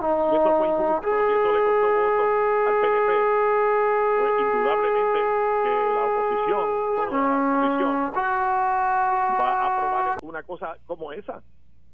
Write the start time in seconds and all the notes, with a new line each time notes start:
0.00 D#4
1.02 G#4
7.10 C#4
8.14 F#4